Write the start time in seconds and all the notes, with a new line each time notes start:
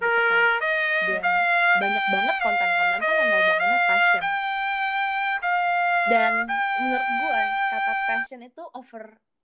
0.01 A#4
0.60 D#5
1.22 F5
1.81 G5
2.40 F5
3.00 D#5
3.59 F5
4.21 G5
5.42 F5
6.47 G5